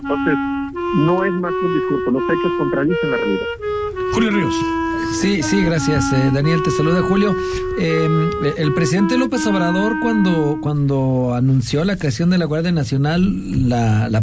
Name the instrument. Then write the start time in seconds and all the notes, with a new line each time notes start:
clarinet
0.00 C#4
0.72 F4
1.43 F#4
2.13 F4
2.87 A#4
3.59 G#4
3.92 F#4
4.28 E4
5.37 D#4
5.73 C#4
6.40 F#4
7.85 G#4
8.60 F#4
8.93 E4
9.29 D#4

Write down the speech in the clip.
Entonces, no es más que un discurso, los hechos contradicen la realidad. Julio Ríos. Sí, sí, gracias. eh, Daniel, te saluda Julio. Eh, el presidente López Obrador, cuando, cuando anunció la creación de la Guardia Nacional, la, la